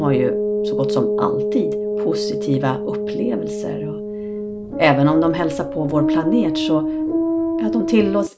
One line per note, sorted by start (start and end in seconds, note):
0.00 4.71 G#3
4.72 5.89 C#4
5.90 7.07 D#4
7.09 8.27 E4